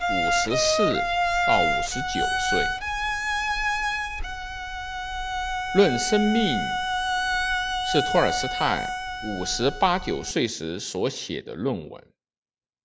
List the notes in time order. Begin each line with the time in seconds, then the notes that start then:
0.00 F5
0.50 D#5
0.93 F5
1.90 F#5
2.80 G#5
4.23 F#5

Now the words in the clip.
五十四到五十九岁，论生命是托尔斯泰五十八九岁时所写的论文，